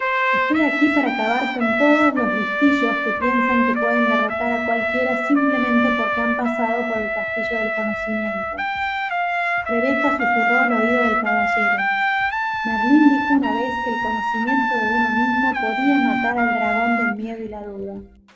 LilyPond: \new Staff \with { instrumentName = "trumpet" } { \time 4/4 \tempo 4 = 112 c''4 e''4 g''4 e''4 | d''2 c''4 d''4 | e''2 d''2 | e''1 |
g''4 f''4 e''4 f''4 | e''4 f''4 g''4 a''4~ | a''4 ais''2 a''4~ | a''4 g''4. f''4. | }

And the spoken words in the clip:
Estoy aquí para acabar con todos los listillos que piensan que pueden derrotar a cualquiera simplemente porque han pasado por el castillo del conocimiento. Rebeca susurró al oído del caballero. Merlín dijo una vez que el conocimiento de uno mismo podía matar al dragón del miedo y la duda.